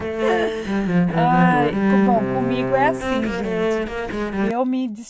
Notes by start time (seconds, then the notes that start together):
0.00 A3
0.66 G3
0.87 F3
1.11 E3
1.31 F3
1.51 D3
1.72 G3
2.15 C3
3.00 C4
3.25 A#3
3.44 A3
3.87 A#3
4.11 G#3
4.32 G3